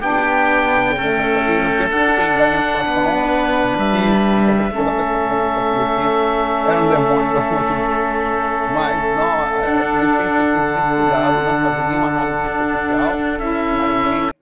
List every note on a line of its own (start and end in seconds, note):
0.00 0.96 B3
0.00 0.95 D4
0.00 0.94 G4
0.00 1.89 G5
0.96 1.91 A3
0.96 1.90 C#4
0.96 2.84 A4
1.90 2.84 D4
1.90 4.70 D4
1.90 3.78 F#5
2.85 3.77 B3
2.85 4.73 B4
3.77 4.70 G3
3.77 9.64 E5
4.70 9.62 A3
4.70 9.62 C#4
4.70 14.31 A4
9.64 13.38 D4
9.64 10.57 D4
9.64 13.38 F#5
10.57 12.44 D3
12.46 13.39 D4
13.38 14.31 C#4
13.38 14.31 E4
13.38 14.31 E5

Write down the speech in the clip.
que resolver essa situação. E não pensa que vem, vai na situação difícil, não quer dizer que toda pessoa que vem na situação difícil era um demônio, pelo amor de Deus. Mas não, é por isso que a gente tem que ter sempre cuidado, não fazer nenhuma análise superficial, mas nem